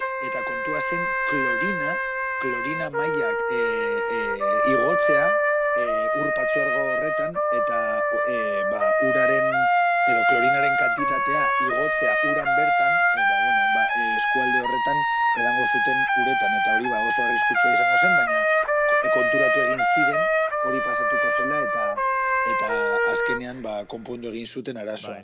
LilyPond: \new Staff \with { instrumentName = "trumpet" } { \time 4/4 \tempo 4 = 82 c''1 | ais'2 d''2 | dis''2 d''2 | dis''4 f''2 cis''4 |
dis''4 f''4 g''4 gis''4 | ais''4 gis''4 g''4 gis''4 | f''4 dis''8 d''8 dis''4 f''8 dis''8 | d''2 c''4 ais'4 | }